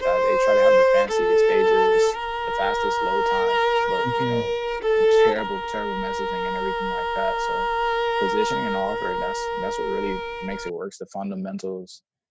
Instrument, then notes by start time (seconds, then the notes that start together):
violin
0.00 C5
1.08 A4
2.13 A#4
4.82 A4
5.36 A#4